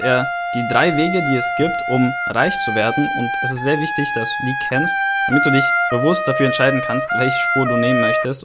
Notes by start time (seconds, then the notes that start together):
0.00 F5
2.36 G5
3.55 G#5
4.73 G5
5.31 F5
5.90 D#5
7.08 F5
7.65 D#5